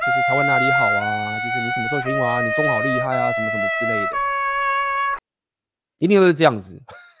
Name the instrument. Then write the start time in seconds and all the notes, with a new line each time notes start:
trumpet
0.00 F5
1.01 F#5
2.05 D#5
3.10 E5
4.12 C#5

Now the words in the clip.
就是台湾哪里好啊？就是你什么时候学英文啊？你中好厉害啊？什么什么之类的，一定都是这样子。